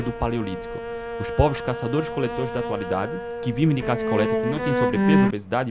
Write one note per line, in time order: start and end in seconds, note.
0.00 3.80 A#3
3.81 4.57 A3
4.57 4.93 B3
4.93 5.31 G3